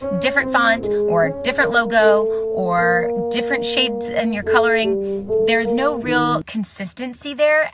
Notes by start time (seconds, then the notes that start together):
0.01 C#4
0.41 C4
0.82 G#3
1.22 C#4
1.59 A#3
1.99 A3
2.78 A#3
4.45 A3
4.82 G3
5.27 A3
5.63 A#3
6.03 D#3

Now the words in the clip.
different font or different logo or different shades in your coloring, there's no real consistency there.